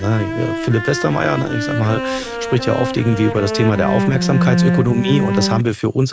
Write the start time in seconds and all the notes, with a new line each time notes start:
0.00 E4
0.71 F4
1.09 E4
1.46 D4
1.86 C4
2.22 A#3
2.58 C4
2.99 A#3
3.36 A3
3.73 G3
4.12 F3
4.85 G3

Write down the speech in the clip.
Ne? Philipp Westermeier, ne, ich sag mal, spricht ja oft irgendwie über das Thema der Aufmerksamkeitsökonomie und das haben wir für uns